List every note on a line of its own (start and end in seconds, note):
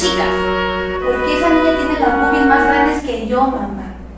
0.00 0.99 F#3
0.00 1.97 F#4
0.00 1.00 A#4
0.00 1.01 C#5
1.00 1.97 B3
1.00 2.00 B4
1.00 2.01 D#5
1.97 2.97 A#3
1.97 2.49 C#4
1.97 3.00 F#4
1.97 3.00 F#5
2.49 2.99 D#4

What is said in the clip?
chicas. ¿Por qué esa niña tiene las boobies más grandes que yo, mamá?